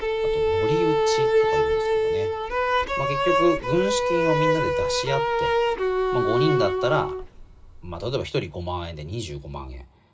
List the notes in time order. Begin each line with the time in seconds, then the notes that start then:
0.00 A4
2.50 B4
2.87 C#5
3.62 B4
5.05 A#4
5.77 F#4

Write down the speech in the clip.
あと乗り打ちとか言うんですけどね。まあ結局軍資金をみんなで出し合って まあ5人だったら まあ例えば1人5万円で25万円。